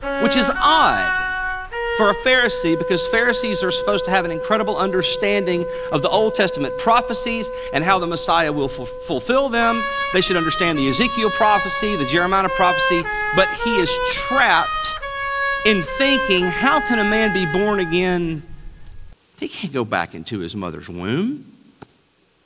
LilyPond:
\new Staff \with { instrumentName = "oboe" } { \time 4/4 \tempo 4 = 106 cis'4 fis'2 ais'4 | b'1~ | b'1~ | b'1~ |
b'4 cis''4 dis''4 cis''4~ | cis''2 c''4 gis'4 | ais'8 b'8 cis''8 dis''4 cis''4. | c''4 gis'2. | }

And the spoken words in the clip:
which is odd for a Pharisee because Pharisees are supposed to have an incredible understanding of the Old Testament prophecies and how the Messiah will f- fulfill them. They should understand the Ezekiel prophecy, the Jeremiah prophecy, but he is trapped in thinking, how can a man be born again? He can't go back into his mother's womb.